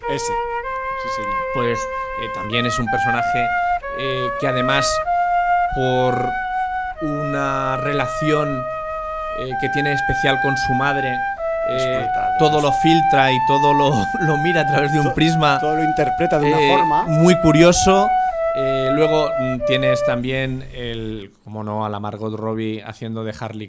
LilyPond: \new Staff \with { instrumentName = "flute" } { \time 4/4 \tempo 4 = 95 ais'4 c''2. | dis''8 g''8 f''4 cis''4 dis''4 | f''4 fis''2 dis''4~ | dis''2. g''4~ |
g''2 e''4 fis''4 | g''4 a''4 g''2 | fis''2 a''4 e''4 | fis''4 e''2 d''4 | }